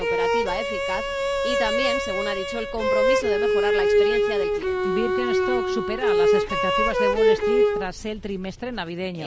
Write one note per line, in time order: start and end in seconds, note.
0.00 0.45 A#4
0.45 2.76 C#5
2.79 3.22 C5
3.22 4.60 G#4
4.62 6.00 F#4
6.00 6.46 G#4
6.49 6.92 C#5
6.92 7.15 B4
7.15 7.38 A4
7.40 7.86 G#4